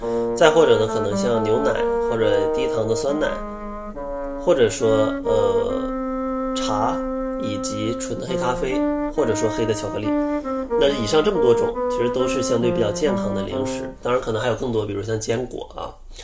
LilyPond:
\new Staff \with { instrumentName = "bassoon" } { \time 4/4 \tempo 4 = 138 ais,4 ais4 a8 g8 a4 | ais4 dis2 gis4~ | gis4 cis2 cis'4 | ais4 c'2.~ |
c'2. f4 | d'4 dis'2 d'4 | c'8 ais8 gis4 ais4 b4 | c'4 f4 g4 c4 | }